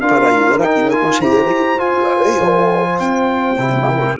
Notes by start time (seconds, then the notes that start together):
0.00 D4 F4 A#4 F5
0.60 D#4 G5
0.90 F4 G#5
1.19 E4 G4 C5 A#5
1.77 F4 G#5
2.39 F3
2.99 C4 G5
3.58 C3 E4
3.88 A#4